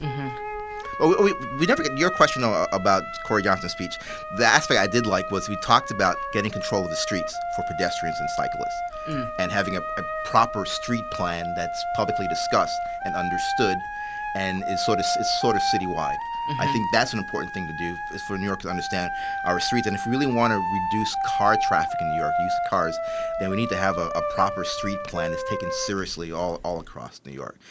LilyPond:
\new Staff \with { instrumentName = "flute" } { \time 4/4 \tempo 4 = 74 gis'4 cis''4 dis''4 e''4~ | e''4 dis''2 cis''4 | dis''4 f''2 dis''4~ | dis''2 f''2 |
g''4 gis''4 f''4 g''8 gis''8 | ais''4 gis''2 g''4~ | g''4 a''4 g''4 f''4 | e''4 d''2 c''4 | }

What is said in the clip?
Mm-hmm. But we, we, we never get your question uh, about Corey Johnson's speech. The aspect I did like was we talked about getting control of the streets for pedestrians and cyclists, mm. and having a, a proper street plan that's publicly discussed and understood, and is sort of is sort of citywide. I mm-hmm. think that's an important thing to do is for New York to understand our streets. And if we really want to reduce car traffic in New York, use of cars, then we need to have a, a proper street plan that's taken seriously all, all across New York.